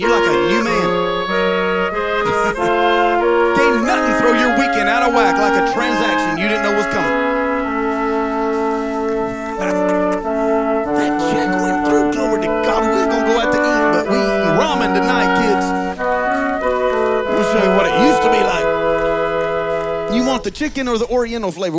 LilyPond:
<<
  \new Staff \with { instrumentName = "flute" } { \time 4/4 \tempo 4 = 94 cis''2 dis''2 | f''4 cis''4 dis''4 f''4 | g''4 gis''4 e''2~ | e''2. d''4 |
e''4 fis''2 e''4~ | e''4 d''4 e''4 fis''4~ | fis''4 dis''2 e''4 | fis''4 e''2. | }
  \new Staff \with { instrumentName = "oboe" } { \time 4/4 ais'8 c''8 cis''2 c''8 ais'8 | c''4 ais'4 gis'2 | ais'4 c''4 gis'2 | a'1~ |
a'2.~ a'8 b'8 | a'8 g'8 fis'4 b'4 ais'4~ | ais'4 fis'4 b'2~ | b'1 | }
  \new Staff \with { instrumentName = "clarinet" } { \time 4/4 f'4 gis'4 ais'4 gis'4 | f'2 dis'4 cis'4~ | cis'4 dis'4 cis'2~ | cis'2. d'4 |
cis'4 d'2. | cis'4 d'4 g'4 cis'4~ | cis'4 b4 fis'4 gis'4 | a'4 gis'2. | }
  \new Staff \with { instrumentName = "bassoon" } { \time 4/4 ais4 f4 fis4 gis4 | a4 ais4 c'4 cis'4 | ais4 gis4 cis'4 b4 | a2. fis4 |
a4 d8 e8 fis8 d8 a4~ | a4 b8 a8 g4 fis4~ | fis4 b8 cis'8 b8 a8 gis8 fis8 | e8 dis8 e2. | }
>>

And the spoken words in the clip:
You're like a new man. Can't nothing throw your weekend out of whack like a transaction you didn't know was coming. that check went through. Glory to God. We was gonna go out to eat, but we eating ramen tonight, kids. I'm gonna show you what it used to be like. You want the chicken or the Oriental flavor?